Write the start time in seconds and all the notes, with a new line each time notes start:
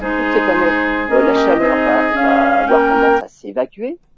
0.00 G#3 D#4 G#4 C5
1.07 A#3 C#4 D#5
1.34 G4
1.58 C4 D#4 G#4
2.12 C#4 F5
2.67 A#3 A#4 G5